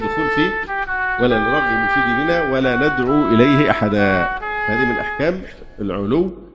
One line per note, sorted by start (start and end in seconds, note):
0.00 0.66 A4
0.67 0.86 G4
0.86 1.29 F#4
1.29 2.61 G4
2.61 3.05 F#4
3.06 3.94 E4
3.96 4.40 F#4
4.40 5.29 G#4